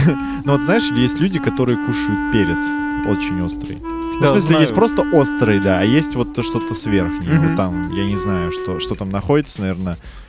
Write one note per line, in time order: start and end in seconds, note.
0.00 0.42 C#4
0.42 1.27 D4
1.28 1.68 C#4
1.68 3.80 D4
3.80 4.65 E4
4.68 6.36 D4
6.36 6.79 E4
6.80 7.23 D4
7.25 7.67 C#4
7.67 7.87 D4
7.87 8.09 E4
8.09 8.94 F#4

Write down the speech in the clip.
Ну вот знаешь, есть люди, которые кушают перец очень острый. Ну, Да, в смысле, знаю. есть просто острый, да, а есть вот то что-то сверхнее. Мгм. Вот там, я не знаю, что, что там находится, наверное,